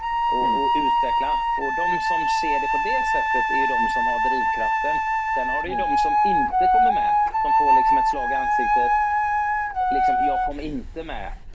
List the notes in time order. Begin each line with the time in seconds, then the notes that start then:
0.00 A#5
1.60 A5
5.68 G#5
6.50 F#5
6.89 G#5
7.32 A5
8.13 G#5
9.72 F#5